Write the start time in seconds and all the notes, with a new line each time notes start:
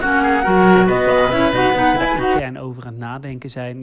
0.00 A#3 C#4 F#4 F#5
0.22 G#4
0.42 F#3 F#4 A#4
0.86 B3 B4 D#5
1.30 C#4 E4 E5
1.52 D#4 F#4 F#5
1.73 B3 D#4
1.94 E4 G#5
2.16 D#4 F#4 F#5